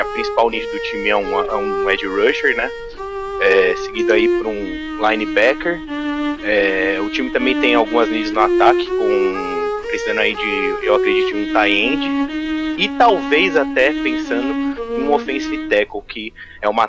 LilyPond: \new Staff \with { instrumentName = "viola" } { \time 4/4 \tempo 4 = 122 gis'4 ais'4. gis'8 g'4 | ais'2 g'2 | f'4 dis'2. | d'4 dis'2 d'4 |
dis'4 f'4 fis'4 gis'4 | ais'4 gis'4 fis'4 dis'4 | cis'4 dis'4 cis'2 | dis'4 cis'4 ais4 dis'4 | }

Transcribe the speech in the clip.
a principal need do time é um, é um edge rusher, né? É, seguido aí por um linebacker. É, o time também tem algumas needs no ataque, com precisando aí de, eu acredito, um tie end e talvez até pensando em um offensive tackle, que é uma